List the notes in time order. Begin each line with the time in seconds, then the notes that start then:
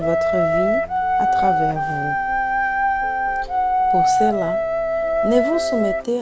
0.00 E5
0.87 F#5
1.74 G5
3.48 F#5
4.31 E5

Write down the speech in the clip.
votre vie à travers vous. Pour cela, ne vous soumettez